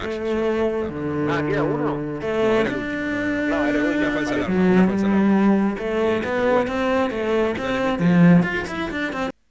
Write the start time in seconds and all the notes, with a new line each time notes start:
0.02 A3
0.89 D3
2.21 A3
2.68 D4
4.46 F#3
4.88 G3
5.78 A3
6.24 B3
6.67 C4
7.10 A3
7.57 C4
7.98 F3
8.43 F4
8.68 E4
8.90 D4
9.13 C4